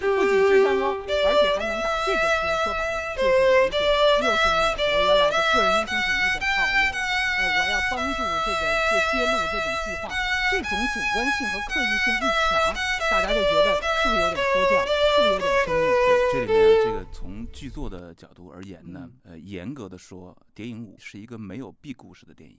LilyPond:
\new Staff \with { instrumentName = "violin" } { \time 4/4 \tempo 4 = 113 g'2 d''4 e''4~ | e''2 c''4 d''4 | e''4 d''4 e''4 fis''4 | g''4 fis''2 e''4~ |
e''2. fis''4 | gis''2 fis''4 e''4 | fis''8 e''8 d''4 e''4 cis''4 | d''4 cis''8 b'4. a'4 | }